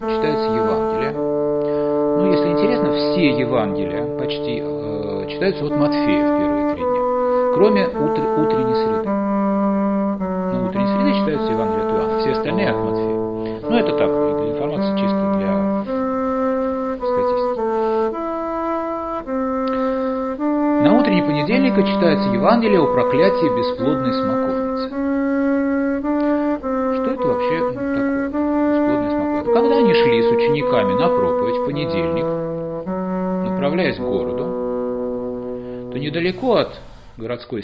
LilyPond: \new Staff \with { instrumentName = "bassoon" } { \time 4/4 \tempo 4 = 53 a4 d2.~ | d4 d'4 b4 a4 | g4 fis8 g8 a4 a,4 | d4 g4 c'4 b8 a8 |
e'4 c'4 d'4 g4 | b4 c'4 cis'4 d'8 c'8 | b8 cis'8 d'4 ais4 b4 | e4 fis4 b,2 | }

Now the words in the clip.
читается Евангелие. Ну, если интересно, все Евангелия почти э, читаются от Матфея в первые три дня, кроме утр, утренней среды. На утренней среде читаются Евангелия от Иоанна, все остальные от Матфея. Ну, это так, для информации чисто для статистики. На утренний понедельника читается Евангелие о проклятии бесплодной смоковницы. Что это вообще такое? Смоковница. Это когда они шли с учениками на проповедь в понедельник, направляясь к городу, то недалеко от городской